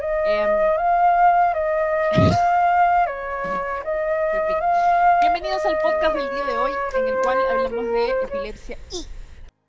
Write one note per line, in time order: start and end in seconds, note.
0.00 0.77 D#5
0.77 1.53 F5
1.53 2.30 D#5
2.30 3.06 F5
3.06 3.83 C#5
3.83 4.60 D#5
4.60 5.37 F5
5.41 6.14 D#5
6.14 6.91 C#5
6.92 7.69 C5
7.70 8.07 A#4
8.07 8.26 C5
8.28 8.48 C#5